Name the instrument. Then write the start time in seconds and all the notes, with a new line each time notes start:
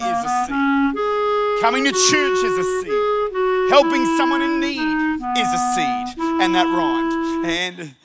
clarinet
0.00 A#3
0.23 B3
0.48 C#4
0.93 G#4
1.89 F#4
2.85 G#4
3.30 F#4
3.78 E4
4.73 D#4
5.18 B3
6.17 E4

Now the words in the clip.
is a seed. Coming to church is a seed. Helping someone in need is a seed. And that rhymed. And